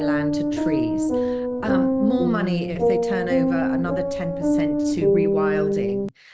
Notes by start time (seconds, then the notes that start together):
0.00 D4
0.56 D#4
1.09 B3
1.66 C4
2.18 F3
2.79 A#3
3.29 C4
3.88 C#4
4.40 D4
5.00 G3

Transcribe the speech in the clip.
land to trees um, more money if they turn over another 10% to rewilding.